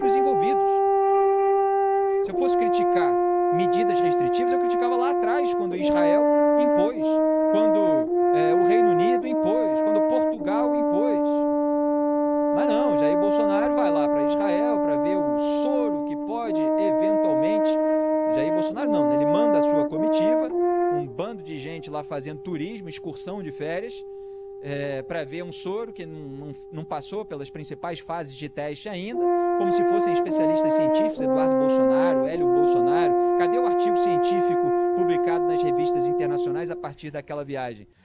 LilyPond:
\new Staff \with { instrumentName = "horn" } { \time 4/4 \tempo 4 = 52 g'2 f'2~ | f'4 d'4 dis'4 f'4 | dis'4 d'2.~ | d'2~ d'16 dis'4.~ dis'16~ |
dis'16 d'4 dis'8 f'8 g'4.~ g'16~ | g'1~ | g'4~ g'16 f'4 dis'8. c'4 | f'1 | }